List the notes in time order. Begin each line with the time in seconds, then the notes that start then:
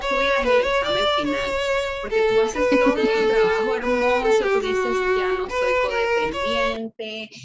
0.01 C#5
0.43 B4
0.62 C#5
0.83 D5
1.24 C#5
2.09 A4
2.54 B4
2.95 A4
3.81 B4
4.22 A4
4.42 G4
4.62 F#4
5.49 B4
5.88 A#4
6.32 C#5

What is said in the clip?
a tu vida es el examen final porque tú haces todo tu trabajo hermoso, tú dices, ya no soy codependiente,